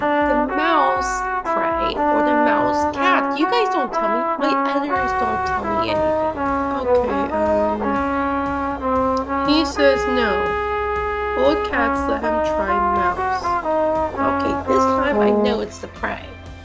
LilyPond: \new Staff \with { instrumentName = "trombone" } { \time 4/4 \tempo 4 = 123 d'4 fis'2 e'4 | d'2 cis'4 fis'4 | e'4 cis'4 fis'4. e'8 | dis'4 cis'4 b8 cis'8 dis'4 |
cis'2 c'4 cis'4 | gis'1 | cis'4 dis'4 f'4 fis'8 f'8 | dis'4 cis'4 c'4 gis4 | }